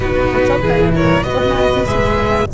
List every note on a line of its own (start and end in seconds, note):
0.00 0.62 B3
0.00 0.62 D#4
0.00 0.61 F#4
0.00 0.90 B4
0.61 1.22 E3
0.61 1.23 E4
0.61 0.92 G#4
0.94 1.25 A#4
0.94 1.23 C#5
1.22 1.84 B3
1.22 1.85 F#4
1.22 2.46 B4
1.22 1.85 D#5
1.85 2.46 G#3
1.85 2.46 G#4
1.85 2.46 E5